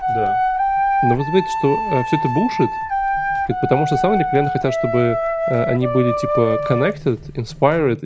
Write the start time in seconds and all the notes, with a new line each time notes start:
0.00 F#5
0.57 G5
1.17 A5
2.90 G5
3.49 F#5
4.63 E5
5.80 D5